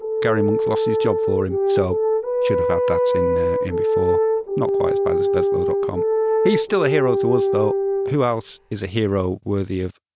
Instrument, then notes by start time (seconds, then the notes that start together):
horn
0.00 A4
1.48 G4
1.88 A4
2.23 B4
3.69 A4
4.46 G4
5.93 A4
6.69 G4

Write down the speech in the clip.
Gary Monk's lost his job for him, so should have had that in uh, in before. Not quite as bad as Veslo.com. He's still a hero to us, though. Who else is a hero worthy of